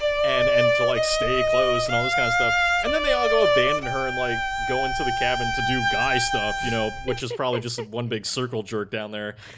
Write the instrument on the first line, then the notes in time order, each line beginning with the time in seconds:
violin
0.00 D5
0.94 D#5
1.88 F5
2.84 D5
3.81 G5